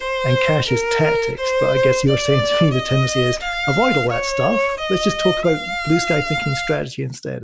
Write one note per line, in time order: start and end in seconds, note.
0.00 0.65 C5
0.66 1.35 A#4
1.37 2.05 C5
2.07 2.71 D5
2.71 3.39 D#5
3.40 4.08 F5
4.10 4.77 C#5
4.77 5.44 D#5
5.44 6.80 F5